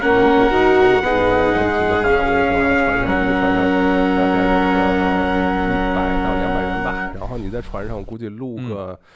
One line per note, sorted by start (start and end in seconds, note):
0.00 0.50 A#3
0.00 0.50 C#4
0.00 1.02 A#4
0.00 2.03 F#5
0.50 1.01 D#4
0.50 1.01 F#4
1.01 1.52 B3
1.01 2.04 D#4
1.01 3.06 G#4
1.55 2.05 G#3
2.03 7.12 C#4
2.03 2.52 C#4
2.03 3.05 F5
2.52 3.03 C#3
3.05 7.12 F#3
3.05 7.13 A#4
3.05 7.12 F#5